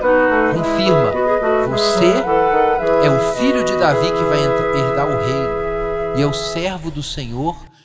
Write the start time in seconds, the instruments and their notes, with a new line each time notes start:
0.00 bassoon B3, clarinet D#4, oboe F#4, flute B4
0.29 bassoon A3
0.53 bassoon G#3, clarinet E4, oboe B4, flute E5
0.83 bassoon E3, clarinet G#4
1.10 bassoon B3, clarinet F#4, flute D#5
1.26 clarinet G#4
1.40 bassoon A3, clarinet F#4
1.69 bassoon G#3, clarinet G#4, flute E5
1.94 bassoon F#3
2.23 bassoon E3, clarinet A4, flute F#5
2.50 bassoon D#3
2.78 bassoon E3, clarinet G#4, flute E5
3.34 bassoon B2, clarinet F#4, flute D#5
3.87 bassoon E3, clarinet G#4, flute E5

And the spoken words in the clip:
confirma, você é o filho de Davi que vai herdar o reino, e é o servo do Senhor